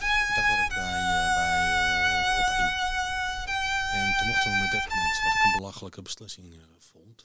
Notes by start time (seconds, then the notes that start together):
0.00 G#5
0.70 F#5
3.47 G5
4.90 A5